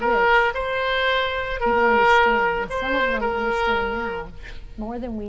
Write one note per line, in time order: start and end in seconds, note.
0.00 0.53 A#4
0.54 1.60 C5
1.60 2.66 A#4
2.70 3.20 C5
3.20 4.26 A#4